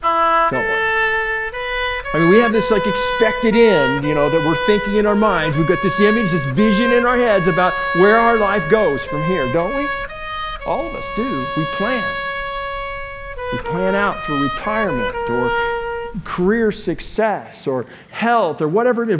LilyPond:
\new Staff \with { instrumentName = "oboe" } { \time 4/4 \tempo 4 = 119 e'4 a'2 b'4 | cis''4 b'2 ais'4 | b'2 ais'8. b'16 cis''4~ | cis''4 c''4 cis''2~ |
cis''2 c''4 cis''4 | dis''4 cis''2.~ | cis''2~ cis''8 b'8 ais'4 | dis''4 cis''8 b'8 ais'2 | }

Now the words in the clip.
don't we? I mean, we have this like expected end, you know, that we're thinking in our minds. We've got this image, this vision in our heads about where our life goes from here, don't we? All of us do. We plan. We plan out for retirement or career success or health or whatever it is.